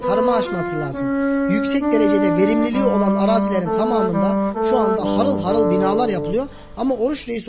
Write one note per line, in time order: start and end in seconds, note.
0.00 0.44 B3
0.44 0.90 F4
0.92 1.79 C#4
1.79 2.70 D4
2.72 3.63 G3
3.64 4.10 A3
4.12 4.53 G3
4.53 4.99 A3
5.00 5.44 G2
5.44 6.35 D3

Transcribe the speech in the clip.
tarıma açması lazım. yüksek derecede verimliliği olan arazilerin tamamında şu anda harıl harıl binalar yapılıyor. Ama Oruç Reis